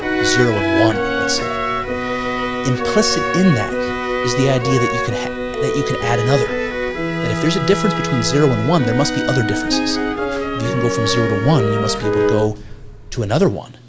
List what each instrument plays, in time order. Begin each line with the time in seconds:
0.00 tuba D#4, cello F#4, viola B4, oboe F#5
0.45 cello E4, tuba E4, oboe G#5
0.89 tuba A#3, cello C#4, oboe F#5
0.96 viola C#5
1.40 cello F#4, oboe E5
1.82 tuba B3, viola B4, oboe D#5
2.77 tuba A#3, oboe C#5, viola C#5
3.68 tuba B3, viola B4, oboe D#5
4.60 tuba A#3, viola C#5, oboe C#5
5.08 tuba B3, viola B4, oboe D#5
5.53 tuba A3
6.00 tuba G#3, cello G#4
6.49 tuba B3, cello A4
6.70 cello F#4
6.91 tuba E3, cello G#4, oboe E5
8.77 tuba B3, cello D#4, oboe F#5
9.47 viola A4
9.68 tuba C4, viola G#4, oboe G#5
9.94 oboe F#5
10.16 cello C#4, tuba C#4, oboe F5
10.40 oboe D#5
10.62 tuba F#3, viola A#4, oboe C#5
11.52 tuba G3, cello A#3, oboe D#5
12.00 tuba G#3, cello D#4, viola G#4, oboe B4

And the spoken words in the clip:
zero and one, let's say, implicit in that is the idea that you can ha- that you can add another. That if there's a difference between zero and one, there must be other differences. If you can go from zero to one, you must be able to go to another one.